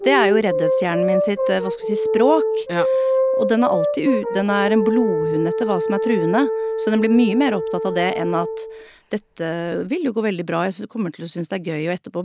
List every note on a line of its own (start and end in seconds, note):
0.00 0.44 G4
0.45 0.90 C5
0.91 1.35 D5
1.35 1.57 C5
1.57 1.79 A#4
1.80 2.66 A4
2.66 3.55 C5
3.56 4.00 D5
4.04 4.23 C5
4.23 4.45 A#4
4.45 8.90 A4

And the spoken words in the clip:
Det er jo reddhetshjernen min sitt, eh, hva skal vi si, språk. Ja. Og den er alltid den er en blodhund etter hva som er truende, så den blir mye mer opptatt av det enn at dette vil jo gå veldig bra, jeg kommer til å synes det er gøy, og etterpå